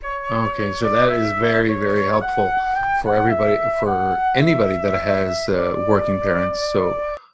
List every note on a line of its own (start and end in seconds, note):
0.02 0.82 C#5
0.82 1.08 D5
1.08 1.63 E5
1.67 2.20 C#5
2.20 2.75 F#5
2.75 3.03 G5
3.05 3.29 F#5
3.29 3.84 E5
3.85 4.39 F#5
4.39 5.49 E5
5.54 7.17 D5